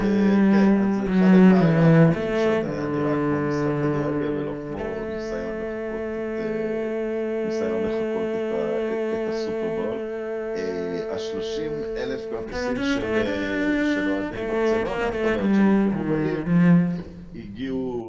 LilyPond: \new Staff \with { instrumentName = "cello" } { \time 4/4 \tempo 4 = 113 g2 fis4 e4 | a4 d2.~ | d4 a2.~ | a1~ |
a1~ | a2.~ a8 b8 | cis'8 a8 d'2 a4 | ais8 a8 g4 dis4 f4 | }